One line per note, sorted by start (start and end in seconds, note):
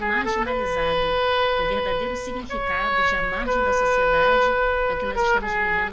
0.00 0.24 G#4
0.24 0.45 A4
0.45 2.42 B4
2.49 3.46 C#5
3.46 5.15 B4
5.15 5.40 A#4
5.41 5.90 G#4